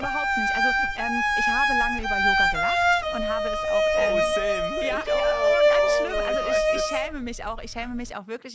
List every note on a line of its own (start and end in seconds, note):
0.00 0.98 G5
0.98 2.00 G#5
2.03 2.54 G5
2.54 3.02 F5
3.02 5.05 D#5
5.06 6.07 D5
6.10 7.11 D#5